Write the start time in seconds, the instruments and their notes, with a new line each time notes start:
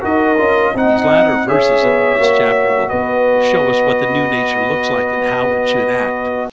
0.00 tuba D#4, trombone F#4, horn A#4, trumpet D#5
0.37 tuba C#4, trombone F4
0.74 tuba C4, trombone D#4, horn D#5, trumpet F#5
1.46 tuba C#4, trombone G#4, horn C#5, trumpet E5
1.81 tuba B3
2.19 tuba A#3, trombone F#4
2.88 tuba B3, horn B4, trumpet D#5